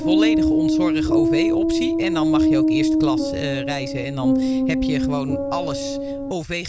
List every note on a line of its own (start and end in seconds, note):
0.00 1.05 D#4
1.08 2.11 E4
2.11 3.16 D#4
3.16 4.22 C#4
4.22 5.27 C4
5.28 6.32 C#4